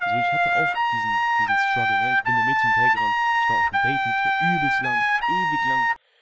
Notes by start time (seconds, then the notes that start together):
0.00 F5
0.75 A#5
1.47 G5
2.25 A5
2.96 A#5
3.72 G5
4.83 G#5
5.21 A#5